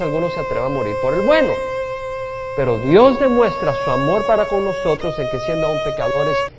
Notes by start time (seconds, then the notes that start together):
0.00 C5
2.98 C#5
5.00 D#5
6.00 C#5